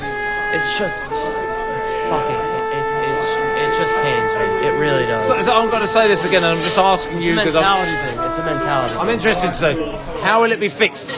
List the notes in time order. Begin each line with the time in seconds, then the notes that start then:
0.00 G#4
1.09 A4
7.63 G#4
8.15 E4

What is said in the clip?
It's just it's fucking it it, it, it just pains me. It really does. So, so I'm going to say this again, and I'm just asking it's you a because I'm, mentality thing. It's a mentality. I'm thing. interested to know how will it be fixed?